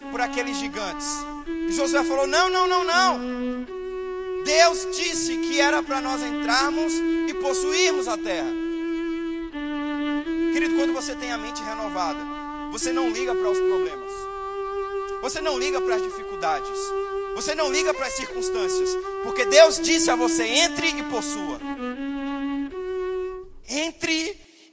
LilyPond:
\new Staff \with { instrumentName = "viola" } { \time 4/4 \tempo 4 = 82 cis'4 d'4 e'4 fis'4 | b4 fis'2 e'4 | d'4 e'4 fis'4 e'4~ | e'4 d'4 e'4 d'4~ |
d'4. e'8 fis'4 g'4~ | g'4 fis'4 g'2 | fis'8 c''8 fis'4 g'4 e'4 | d'4. cis'16 b16 cis'4 fis'4 | }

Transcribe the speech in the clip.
por aqueles gigantes. E Josué falou: Não, não, não, não. Deus disse que era para nós entrarmos e possuirmos a terra. Querido, quando você tem a mente renovada, você não liga para os problemas, você não liga para as dificuldades, você não liga para as circunstâncias, porque Deus disse a você: entre e possua. Entre